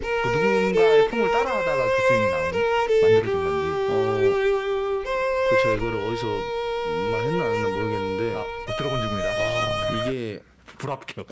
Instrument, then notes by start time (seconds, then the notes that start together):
violin
0.02 A#4
0.72 A4
1.11 A#4
1.46 C5
2.52 A#4
2.87 A4
3.25 G4
5.04 C5
5.79 A#4
8.66 D#5